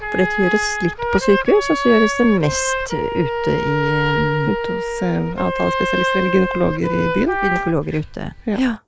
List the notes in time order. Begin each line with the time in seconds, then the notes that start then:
0.00 G#4
0.98 A#4
1.20 C5
1.45 C#5
2.40 C5
2.89 A#4
5.36 C5
6.82 B4
7.26 G4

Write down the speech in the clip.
For dette gjøres litt på sykehus, og så gjøres det mest ute i eh, Ute hos eh, avtalespesialister eller gynekologer i byen. gynekologer ute. Ja.